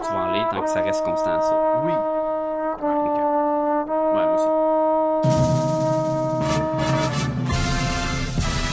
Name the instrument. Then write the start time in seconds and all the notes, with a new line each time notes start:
trombone
0.00 E4
0.59 D#4
2.78 D4
3.86 D#4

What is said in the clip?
tu vas en lire, tant que ça reste constant ça. Oui. OK. Ouais, moi aussi.